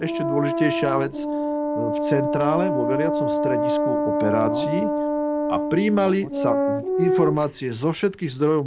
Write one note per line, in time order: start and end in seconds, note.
0.00 1.09 E4
1.12 6.29 D4
6.29 6.82 C#4
6.82 7.37 F#4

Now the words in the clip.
ešte dôležitejšia vec e, v centrále, vo veliacom stredisku operácií a príjmali sa informácie zo všetkých zdrojov